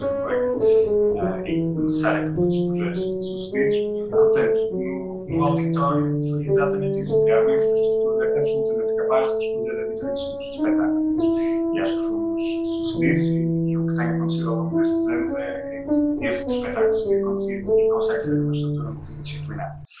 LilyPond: \new Staff \with { instrumentName = "tuba" } { \time 4/4 \tempo 4 = 102 cis'8 b8 a8 gis8 fis8 e8 dis4 | f4 fis4 gis4 a4 | fis4 e4 d4 g4 | a1~ |
a4 cis'4 dis'4 e'4~ | e'2 e2~ | e4 e'4 cis'4 d'8 cis'8 | b8 a8 g4 a4 d4 | }